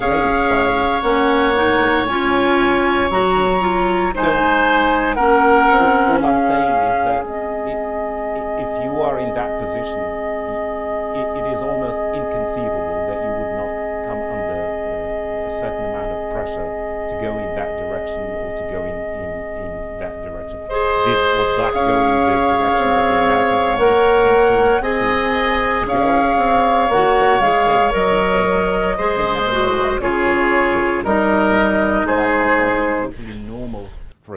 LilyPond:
<<
  \new Staff \with { instrumentName = "flute" } { \time 4/4 \tempo 4 = 58 f''4 fis''4 gis''4 ais''4 | gis''4 fis''4 f''4 dis''4~ | dis''1~ | dis''1~ |
dis''1~ | dis''4 f''2 fis''4 | gis''4 f''4 fis''8 f''8 dis''4~ | dis''4 cis''4 dis''4 c''4 | }
  \new Staff \with { instrumentName = "oboe" } { \time 4/4 cis''1 | c''4 ais'4 gis'2~ | gis'1~ | gis'1~ |
gis'1 | c''4 cis''2. | dis''4 cis''2. | c''4 gis'4 ais'4 gis'4 | }
  \new Staff \with { instrumentName = "clarinet" } { \time 4/4 gis'4 cis'8 dis'8 f'4 fis'8 f'8 | dis'4 cis'2 c'4~ | c'1~ | c'1~ |
c'1 | gis'2. ais'4 | gis'2 fis'8 gis'8 ais'4 | gis'8 fis'8 f'4 dis'2 | }
  \new Staff \with { instrumentName = "bassoon" } { \time 4/4 cis'4 ais4 cis'4 fis4 | gis4 ais8 c'8 cis'4 gis4~ | gis1~ | gis1~ |
gis1~ | gis4 cis'4 c'4 ais4 | c'4 cis'8 c'8 ais8 gis8 fis4 | gis4 cis4 g4 gis4 | }
>>